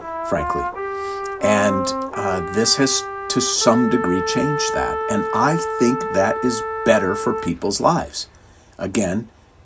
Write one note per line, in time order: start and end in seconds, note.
0.00 0.36 E4
0.37 0.72 F4
0.75 1.40 G4
1.40 2.11 C4
2.13 3.56 G4
3.60 7.53 A4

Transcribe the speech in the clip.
frankly. And uh, this has, to some degree, changed that. And I think that is better for people's lives. Again,